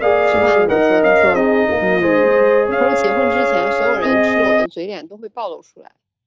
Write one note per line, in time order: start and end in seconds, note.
0.00 0.34 A#3
0.00 0.68 G#4
0.00 0.67 D5
0.00 0.67 F5
0.34 0.68 G#3
0.68 1.02 D#4
0.68 1.34 A#4
0.68 1.34 D#5
0.68 1.02 F#5
1.02 1.34 C#4
1.02 1.35 F5
1.34 1.67 C4
1.34 2.01 D#4
1.34 1.67 G#4
1.34 2.68 D#5
1.68 2.02 A#3
1.68 2.01 A#4
2.01 2.68 G#3
2.01 4.66 G#4
2.01 2.66 C5
2.66 4.01 C#4
2.66 3.99 C#5
2.66 4.01 F5
4.00 4.66 C4
4.00 4.66 D#5